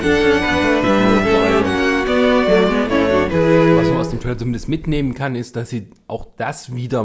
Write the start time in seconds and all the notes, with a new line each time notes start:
0.00 D4 A4 F#5
0.21 C#4
0.40 B3 B4
0.62 A3
0.82 G3 E5
1.23 A3 C#4 A4
1.46 G4
1.64 A#3 F#4 F#5
2.06 B3 D5
2.46 F#3 A3
2.66 G#3 B3
2.86 A3 C#4 E4 C#5
3.09 D4 F#4
3.29 E3 E4 G#4 B4